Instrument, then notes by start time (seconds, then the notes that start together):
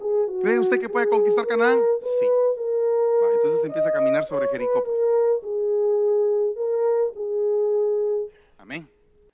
horn
0.00 G#4
0.27 F#4
0.88 G#4
1.43 A#4
2.02 B4
2.56 A#4
3.69 D#5
4.29 C#5
4.58 B4
4.84 A#4
5.43 G#4
6.56 A#4
7.15 G#4